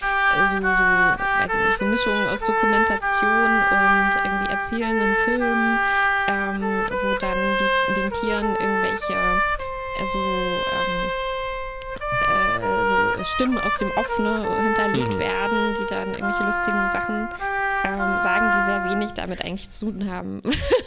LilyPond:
\new Staff \with { instrumentName = "oboe" } { \time 4/4 \tempo 4 = 100 g'4 fis'4 g'8 a'8 b'4 | a'4 g'2. | a'4 g'2 a'8 b'8 | c''4. ais'8 a'4 d''4 |
c''1 | d''4 ais'4 dis''8 d''8 c''8 ais'8 | a'4 ais'2 f'4~ | f'4 g'4 f'2 | }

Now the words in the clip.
äh, so, so, weiß ich nicht, so Mischungen aus Dokumentation und irgendwie erzählenden Filmen, ähm, wo dann die, den Tieren irgendwelche äh, so, ähm, äh, so Stimmen aus dem Offene hinterlegt Mhm. werden, die dann irgendwelche lustigen Sachen ähm, sagen, die sehr wenig damit eigentlich zu tun haben.